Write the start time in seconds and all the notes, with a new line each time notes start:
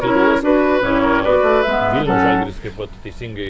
0.00 C#4 E4 A#4 C#5
0.41 D4 F#4 B4
0.81 C#4 E4 C#5
1.02 A#4
1.23 B3 F#4 B4 D5
1.42 A3
1.62 G#3 B3 E5
2.05 F#3 C#4 A4 F#5